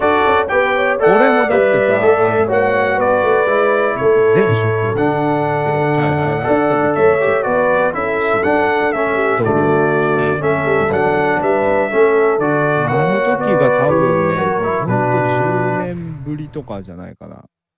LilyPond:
<<
  \new Staff \with { instrumentName = "trumpet" } { \time 4/4 \tempo 4 = 121 d''4 g''4 fis''4 e''4~ | e''4 fis''4 d''2 | cis''2 fis''2~ | fis''2 e''4 d''4 |
e''4 fis''4 e''4 d''4~ | d''4 e''4 fis''4 e''4~ | e''4 d''4 fis''4 d''4 | cis''2 b'2 | }
  \new Staff \with { instrumentName = "horn" } { \time 4/4 a'4 b'8 cis''8 d''2~ | d''4 cis''4 b'2 | a'1~ | a'4 d''4 cis''4 b'4 |
a'2~ a'8 g'8 fis'4~ | fis'4 a'2 b'4 | a'2 cis''4 b'4~ | b'4 ais'4 fis'2 | }
  \new Staff \with { instrumentName = "trombone" } { \time 4/4 fis'4 g'4 a'4 b'4 | a'4 fis'2 e'4~ | e'2 d'2~ | d'4 a'4. g'8 fis'4 |
e'4 d'4 cis'4 a4~ | a4 cis'4 d'2 | cis'4 fis'2. | g'4 fis'8 e'8 d'2 | }
  \new Staff \with { instrumentName = "tuba" } { \time 4/4 d'8 cis'8 b4 a4 g4 | a4 ais4 b8 a8 gis4 | a4 a,4 d2~ | d4 d'4 a4 b4 |
cis'4 d'4 a4 d4~ | d4 a8 g8 fis4 g4 | a4 d4 ais4 b4 | e4 fis4 b,2 | }
>>